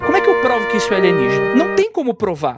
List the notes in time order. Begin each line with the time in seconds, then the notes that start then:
0.00 A#3 F4 A#4 D5
0.87 G3 G4 D#5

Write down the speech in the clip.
Como é que eu provo que isso é alienígena? Não tem como provar.